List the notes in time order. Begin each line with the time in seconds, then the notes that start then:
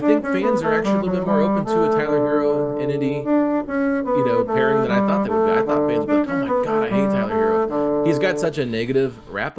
0.00 D4
0.22 C#4
0.41 B3
0.62 A3
0.83 G3
1.05 F#3
1.25 G3
1.64 A3
2.03 D3
3.23 D4
3.67 C#4
4.04 B3
4.47 A3
4.87 G3
5.28 A3
5.64 D3
6.07 D4
6.26 C#4
6.46 B3
6.65 A3
6.90 G3
7.28 A3
7.68 D3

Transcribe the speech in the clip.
think fans are actually a little bit more open to a Tyler Herro and Indy, you know, pairing than I thought they would be. I thought fans would be like, "Oh my god, I hate Tyler Herro." He's got such a negative rap